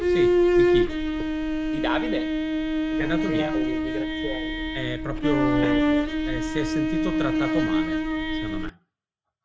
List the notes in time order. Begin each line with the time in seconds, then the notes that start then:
0.00 F4
0.88 D#4
5.21 D4
6.07 D#4